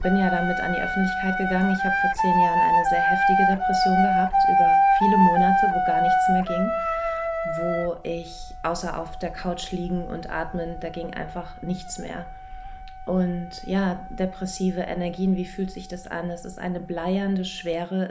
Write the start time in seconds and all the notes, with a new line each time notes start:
0.01 F#5
1.78 G5
2.17 A5
2.84 G5
3.57 F#5
4.32 G5
4.99 A5
5.35 G5
5.71 F#5
6.45 E5
7.87 F#5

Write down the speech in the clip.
bin ja damit an die Öffentlichkeit gegangen. Ich habe vor zehn Jahren eine sehr heftige Depression gehabt, über viele Monate, wo gar nichts mehr ging, wo ich außer auf der Couch liegen und atmen, da ging einfach nichts mehr. Und ja, depressive Energien, wie fühlt sich das an? Es ist eine bleiernde Schwere,